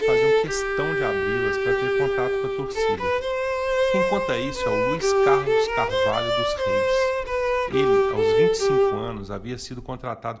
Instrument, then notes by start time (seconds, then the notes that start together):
violin
0.00 A4
0.47 G4
2.74 A4
2.99 B4
3.21 C5
4.54 B4
5.01 G4
5.46 A4
5.67 A#4
5.90 C5
6.12 D5
6.57 C5
7.25 B4
7.71 G4
8.16 A4
8.59 G4